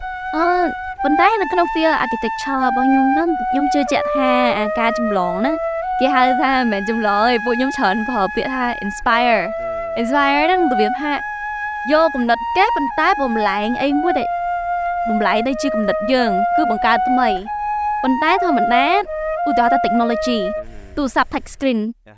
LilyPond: \new Staff \with { instrumentName = "flute" } { \time 4/4 \tempo 4 = 93 fis''4. g''8 a''2 | g''4 fis''4 d''4 dis''4 | e''4 fis''4 gis''2~ | gis''2 e''2 |
fis''4 gis''2 ais''4 | gis''4. fis''8 f''2 | dis''4 f''4 fis''4 gis''4 | ais''8 f''4 dis''8 f''4 dis''4 | }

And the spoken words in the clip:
អឺ ប៉ុន្តែនៅក្នុង field architecture របស់ខ្ញុំហ្នឹងខ្ញុំជឿជាក់ថា ការចម្លងហ្នឹង គេហៅថាមិនមែនចម្លងទេពួកខ្ញុំច្រើនប្រើពាក្យថា inspire inspire ហ្នឹងរបៀបថា យកគំនិតគេប៉ុន្តែបំលែងអីមួយដែលបំលែងទៅជាគំនិតយើង គឺបង្កើតថ្មីប៉ុន្តែធម្មតា ឧទាហរណ៍ថា technology ទូរស័ព្ទ touch screen